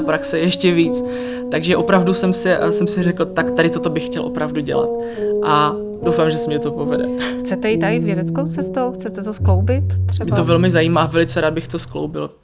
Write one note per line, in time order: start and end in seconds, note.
0.00 0.83 C#4
0.83 1.69 B3
1.71 2.55 A#3
2.55 2.98 G#3
3.00 3.38 F#3
3.38 4.67 B3
4.71 5.14 A#3
5.14 6.00 G#3
6.02 6.84 A#3
6.84 7.69 B3
7.69 8.55 E3
8.55 9.38 F#3
9.38 10.24 F#2
10.29 11.15 B2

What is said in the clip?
praxe ještě víc. Takže opravdu jsem si, jsem si řekl, tak tady toto bych chtěl opravdu dělat a doufám, že se mě to povede. Chcete jít i vědeckou cestou? Chcete to skloubit třeba? Mě to velmi zajímá velice rád bych to skloubil.